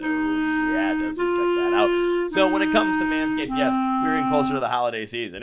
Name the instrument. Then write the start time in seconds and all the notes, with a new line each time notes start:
clarinet
0.00 D#4
1.15 F4
2.30 D#4
3.46 C4